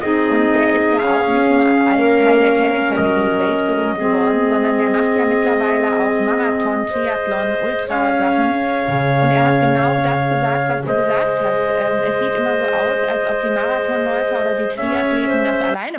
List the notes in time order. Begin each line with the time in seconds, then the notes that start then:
0.00 C4 D#4 G#4 D#5
0.98 C#4 F5
1.97 A#3 A#4
2.96 F#3 D#5
3.96 G#3 C4 G#4
6.87 G#4 C5
7.87 C#4 C#5 F5
8.87 C#3
10.85 G#3 C5 D#5
14.76 C#4 C#5 E5
15.27 C5